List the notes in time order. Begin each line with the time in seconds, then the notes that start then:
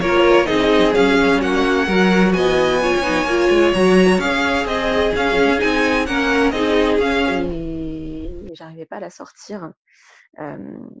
0.00 A#3 F4 A#4 C#5
0.45 C4 D#4 G#4 D#5
0.94 C#4 F5
1.40 A#3 F#4 F#5
1.86 F#3 F#4 A#4
2.32 B3 D#5 G#5
2.81 F4 C#5
2.96 C#4
3.02 B3 D#4
3.25 A#3 F4
3.49 G#3
3.73 F#3 F#4 A#5
4.18 C#4 G#4 F5
4.65 C4 G#4 D#5
5.15 C#4 F5
5.57 C4 D#4 G#5
6.06 A#3 C#4 A#4 F#5
6.50 C4 D#4 G#4 D#5
6.98 C#4 F5